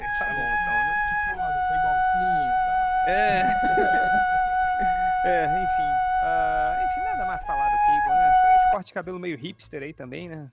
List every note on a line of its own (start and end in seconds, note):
0.00 1.35 G#5
1.35 7.42 F#5
7.42 8.07 G#5
8.07 8.74 F#5